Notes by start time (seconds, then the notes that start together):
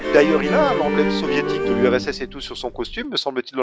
0.00 A3 D#4 F#4 C5
0.21 G3 G4
0.40 F#3 D4 A4 D5
0.60 D3 C5
0.81 G3 A#4
1.03 G4
1.23 D3 C4 F#4 A4
1.43 A#3 G4
1.62 G2 D4